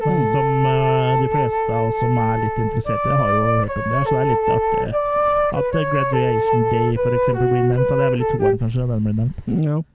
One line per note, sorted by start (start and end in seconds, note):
0.00 2.84 A4
2.84 3.66 D5
3.67 4.05 C#5
4.05 4.87 A4
4.91 5.53 D5
5.54 5.71 B4
5.71 6.12 C#5
6.12 6.94 A4
6.95 7.33 B4
7.33 7.74 F#4
7.75 8.16 B4
8.19 8.38 A4
8.38 8.59 G4